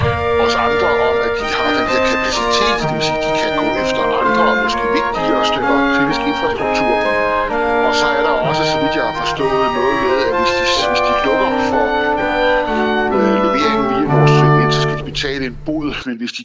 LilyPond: <<
  \new Staff \with { instrumentName = "oboe" } { \time 4/4 \tempo 4 = 128 f''2. g''4 | a''4 ais''8 gis''8 g''2~ | g''4 f''4 cis''4 dis''4 | f''4 g''4 gis''2 |
f''2 g''2 | ais''2 a''4 g''4~ | g''4 fis''4 g''4 fis''4 | e''2 d''2 | }
  \new Staff \with { instrumentName = "flute" } { \time 4/4 d''2. dis''4~ | dis''4 d''4 ais'2 | c''2 ais'4 gis'4~ | gis'4 ais'4 gis'4 c''4 |
ais'1 | dis''8. cis''8. c''4. d''4 | c''8 ais'8 a'4 b'4 fis'4 | b'4 a'8 g'8 fis'2 | }
  \new Staff \with { instrumentName = "trombone" } { \time 4/4 ais'1 | c''4 f'4 dis'2~ | dis'4 f'2 dis'4 | cis'2 dis'2 |
d'2 dis'4. f'8 | g'2 f'2 | dis'8 d'2.~ d'8~ | d'4 cis'4 a2 | }
  \new Staff \with { instrumentName = "double bass" } { \time 4/4 ais2. dis'8 d'8 | c'4 ais4 dis4 dis'8 d'8 | c'8 ais8 a4 ais4 c'4 | cis'4 ais4 c'4 gis4 |
ais2 dis2 | dis'4 e'4 f'4 b4 | c'2 b4 a4 | g4 a4 d2 | }
>>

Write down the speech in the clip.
os andre om, at de har den her kapacitet, det vil sige, at de kan gå efter andre og måske vigtigere stykker kritisk infrastruktur. Og så er der også, så vidt jeg har forstået, noget med, at hvis de, hvis de lukker for øh, leveringen via Nord Stream 1, så skal de betale en bod, men hvis de